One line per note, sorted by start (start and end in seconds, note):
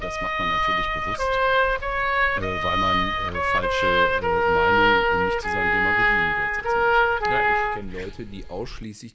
0.00 1.18 D#5
1.18 1.78 C5
1.81 2.41 C#5
2.41 3.31 D#5
3.33 3.61 C#5
3.61 4.21 C5
4.22 5.42 A#4
5.43 6.63 G#4
6.64 7.20 A#4
7.20 7.80 G#4